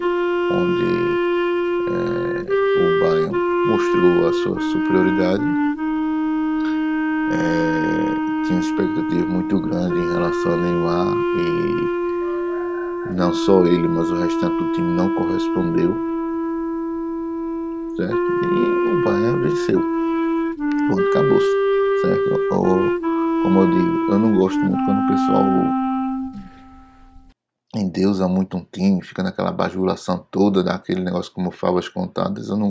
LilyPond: \new Staff \with { instrumentName = "clarinet" } { \time 4/4 \tempo 4 = 73 f'2. g'4 | f'4. dis'4 d'8 dis'4~ | dis'1 | f'1 |
e'1~ | e'2 f'2 | e'4 d'8 g'2 f'8 | e'4.~ e'16 d'16 c'2 | }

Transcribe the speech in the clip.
Onde é, o Bayern mostrou a sua superioridade. É, tinha expectativa muito grande em relação a Neymar e não só ele, mas o restante do time não correspondeu. Certo? E o Bayern venceu. Ponto, acabou-se. Certo? Ou, como eu digo, eu não gosto muito quando o pessoal endeusa muito um time, fica naquela bajulação toda, daquele negócio como favas contadas, eu não